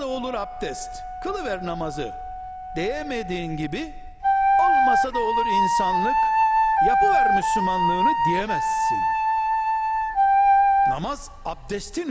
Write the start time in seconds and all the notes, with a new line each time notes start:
0.00 F#5
4.21 G5
5.12 A#5
5.92 A5
6.76 G5
7.40 A5
7.58 A#5
8.47 A5
10.13 G5